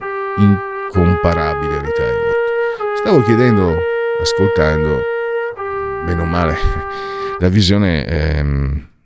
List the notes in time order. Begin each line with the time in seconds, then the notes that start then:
0.00 G4
0.94 G#4
1.84 A#4
2.78 G#4
3.68 A#4
5.56 G4